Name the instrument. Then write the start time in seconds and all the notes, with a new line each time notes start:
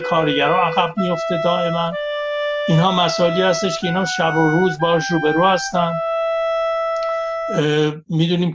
clarinet
0.00 B4
0.96 E5
1.91 D5
2.85 E5
3.81 F#5
4.77 G5
5.72 E5